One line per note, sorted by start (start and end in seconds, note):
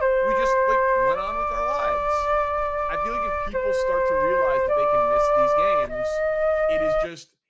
0.00 1.13 C5
1.13 3.49 D5
3.52 4.68 C5
4.68 5.86 D5
5.88 7.06 D#5